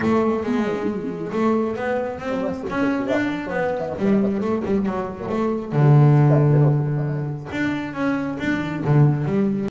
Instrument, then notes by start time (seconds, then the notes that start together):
double bass
0.01 A3
0.43 G#3
1.32 A3
1.76 B3
2.19 C4
2.70 C#4
3.07 D4
3.49 B3
3.98 G3
4.41 A3
4.64 G3
4.86 F#3
5.29 A3
5.72 D3
7.51 D4
7.93 C#4
8.39 D4
8.84 D3
9.25 G3